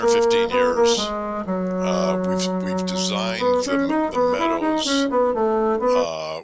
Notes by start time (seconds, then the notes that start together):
0.00 A#3
0.50 B3
0.75 A#3
0.96 G#3
1.45 F#3
3.38 B3
3.65 C#4
3.88 D#4
4.12 B3
4.38 E4
4.60 D#4
4.85 C#4
5.10 B3
5.34 A3
5.79 B3